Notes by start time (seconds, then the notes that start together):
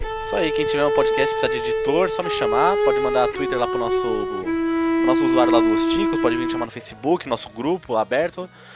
0.03 A4
2.22 G#4
3.34 F#4
4.44 E4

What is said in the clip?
Isso aí, quem tiver um podcast precisa de editor, só me chamar. Pode mandar Twitter lá pro nosso, pro nosso usuário lá dos Ticos, pode vir me chamar no Facebook, nosso grupo aberto.